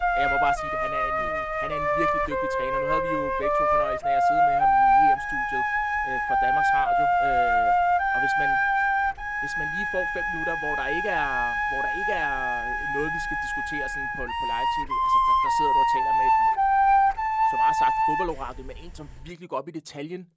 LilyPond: \new Staff \with { instrumentName = "flute" } { \time 4/4 \tempo 4 = 105 f''4 dis''2 d''4 | c''2 d''8. dis''16 f''4 | g''4 gis''2 g''4 | f''2 g''2 |
gis''1~ | gis''1~ | gis''4 ais''4 c'''4 ais''4 | a''4 g''4 a''2 | }